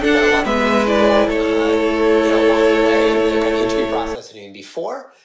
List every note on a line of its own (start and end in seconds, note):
0.00 0.41 D4
0.00 0.44 D4
0.00 0.42 A4
0.00 0.45 F#5
0.44 1.27 G#3
0.44 0.85 B3
0.44 1.27 B4
0.44 0.86 E5
0.86 4.16 E4
0.86 1.28 D5
1.27 4.16 A3
1.27 4.16 A4
1.27 4.16 C#5